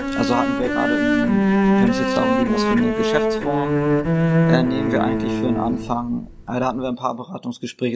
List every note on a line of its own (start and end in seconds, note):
0.00 0.62 C#4
0.67 1.27 D4
1.27 1.87 G3
1.87 2.46 C4
2.46 2.77 G#3
2.79 3.41 A3
3.43 4.04 D3
4.04 4.63 E3
4.63 5.87 A2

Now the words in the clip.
Also hatten wir gerade, wenn es jetzt darum ging, mhm. was für eine Geschäftsform äh, nehmen wir eigentlich für einen Anfang. Also da hatten wir ein paar Beratungsgespräche.